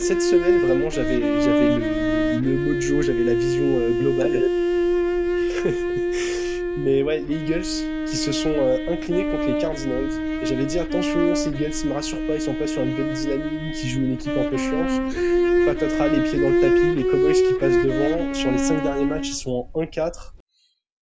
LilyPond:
\new Staff \with { instrumentName = "viola" } { \time 4/4 \tempo 4 = 99 f'4. dis'8 d'4 dis'4 | f'1~ | f'1 | dis'2. d'4 |
dis'2 d'4 dis'4~ | dis'2.~ dis'8 d'8 | c'4 f'4 dis'4 f'4 | fis'4 f'8 dis'8 cis'2 | }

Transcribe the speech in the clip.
Cette semaine vraiment j'avais j'avais le, le, le mojo, j'avais la vision euh, globale. mais ouais les Eagles qui se sont euh, inclinés contre les Cardinals. J'avais dit attention ces Eagles ils me rassurent pas, ils sont pas sur une bonne dynamique, ils jouent une équipe un peu chiante. Patatras les pieds dans le tapis, les Cowboys qui passent devant. Sur les cinq derniers matchs ils sont en 1-4